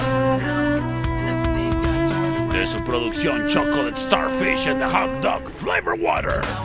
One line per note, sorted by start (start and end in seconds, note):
0.00 0.39 C4
0.43 0.81 D4
0.81 3.13 E4
3.13 3.91 D4
3.91 5.47 C4